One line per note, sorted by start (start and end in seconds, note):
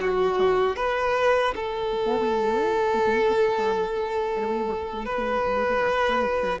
0.00 0.76 F#4
0.76 1.54 B4
1.55 5.05 A4
5.05 6.58 B4